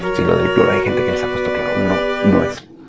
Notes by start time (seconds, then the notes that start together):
0.00 F#3 F#4 A#4 C#5
0.85 B3 B4 D5
1.70 G4